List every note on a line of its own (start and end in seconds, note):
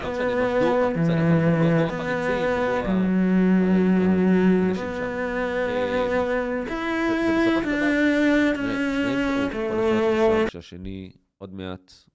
0.03 0.95 B3
0.95 1.89 E3
1.89 2.84 B3
2.85 4.75 F#3
4.75 6.66 B3
6.68 7.63 E4
7.64 8.55 D4
8.55 9.50 C#4
9.52 10.47 A3